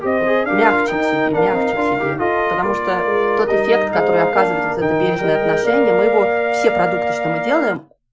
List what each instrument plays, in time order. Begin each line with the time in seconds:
0.00 tuba C4, trombone G4, horn C5, trumpet D#5
0.26 trombone G#4
0.44 tuba D4, trombone G4, horn A#4, trumpet F5
0.70 trombone F4
0.87 trombone D#4, tuba D#4, trumpet G5
1.32 tuba A#3, trombone D4, trumpet F5
1.52 tuba C4, trombone D#4
1.75 tuba D4, trombone F4
1.96 tuba D#4, trombone G4
2.17 trombone F4, tuba F4, horn A4, trumpet D#5
2.62 tuba A#3, horn A#4, trumpet D5
3.05 tuba G#3
3.47 tuba G3, trombone D#4, trumpet D#5
3.92 tuba G#3, horn C5, trumpet F5
4.32 tuba A#3, trombone D4, horn A#4
4.78 tuba D#3, trombone D#4, trumpet G5
4.98 tuba F3
5.18 tuba G3, trombone A#4, horn D#5
5.39 tuba G#3
5.63 tuba A#3, horn D5, trumpet F5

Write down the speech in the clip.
вот мягче к себе, мягче к себе, потому что тот эффект, который оказывает вот это бережное отношение, мы его, все продукты, что мы делаем,